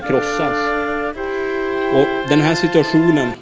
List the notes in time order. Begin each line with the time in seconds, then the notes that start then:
0.00 D4 A4 D5 F5
1.14 E4 G4 C5 G5
2.23 F4 A5
2.78 E4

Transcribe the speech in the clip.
krossas. Och den här situationen,